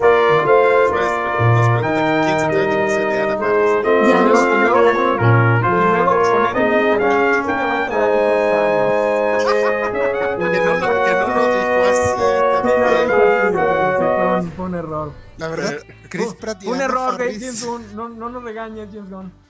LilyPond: <<
  \new Staff \with { instrumentName = "trumpet" } { \time 4/4 \tempo 4 = 133 d''4 f''4 d''2 | g''4. dis''2 c''8~ | c''8 dis''4 f''4 cis''4 ais'8~ | ais'8 c''4 cis''4 dis''4 f''8~ |
f''8 g''4 gis''2~ gis''8~ | gis''4 dis''4 e''8 fis''8 gis''4 | fis''4 dis''2 cis''4 | dis''4 f''4 fis''4 dis''4 | }
  \new Staff \with { instrumentName = "horn" } { \time 4/4 ais'4 c''4 ais'2~ | ais'2.~ ais'8 gis'8~ | gis'8 f'2.~ f'8~ | f'8 a'4 ais'4 gis'4.~ |
gis'8 ais'4 c''2~ c''8~ | c''2 cis''4 b'4 | cis''4 b'2 cis''4 | b'2 cis''4. b'8 | }
  \new Staff \with { instrumentName = "trombone" } { \time 4/4 f'1 | dis'1~ | dis'8 c'2 ais8 c'8 cis'8~ | cis'8 f'2 dis'4 cis'8~ |
cis'4. dis'2~ dis'8~ | dis'4 gis'2. | fis'1~ | fis'4 gis'4 fis'2 | }
  \new Staff \with { instrumentName = "tuba" } { \time 4/4 ais4 a4 ais4 ais,4 | dis4. g2 gis8~ | gis8 a2 ais4 ais,8~ | ais,8 f4 ais4 c'4 cis'8~ |
cis'8 ais4 gis2~ gis8~ | gis2 cis'4 f4 | ais4 b2 ais4 | b8 ais8 gis4 ais8 fis8 b4 | }
>>